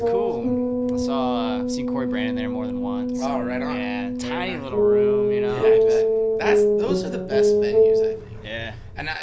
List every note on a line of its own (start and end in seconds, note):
0.00 0.42 A#3
0.42 4.71 B3
4.71 5.57 G#3
5.59 6.41 A3
6.41 6.84 G#3
6.88 7.29 F#3
7.29 7.72 G#3
7.72 8.14 A3